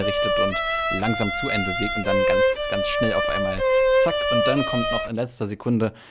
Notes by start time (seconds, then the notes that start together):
0.00 D5
0.51 E5
1.02 F5
2.04 C5
2.55 D5
3.58 C5
4.08 D5
4.55 D#5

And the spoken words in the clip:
richtet und langsam zu einen bewegt und dann ganz, ganz schnell auf einmal zack und dann kommt noch in letzter Sekunde